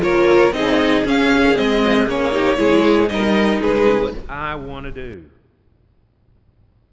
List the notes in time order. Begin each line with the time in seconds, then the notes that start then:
0.00 A#3 F4 A#4 C#5
0.51 C4 D#4 G#4 D#5
1.04 C#4 F5
1.55 G#3 C4 D#5
2.06 A#3 C#4 C#5
2.31 D#4 G4
2.56 G#3 E4 G#4
3.08 G3 D#4 A#4 D#5
3.60 G#3 G#4 B4